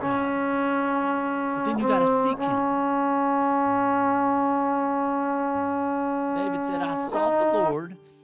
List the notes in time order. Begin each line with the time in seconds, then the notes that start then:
0.00 C#4
1.79 C4
2.37 C#4
7.13 D#4